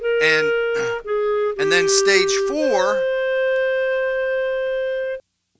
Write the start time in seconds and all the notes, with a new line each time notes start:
0.00 A#4
1.04 G#4
1.56 G4
2.56 C5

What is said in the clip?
And and then stage four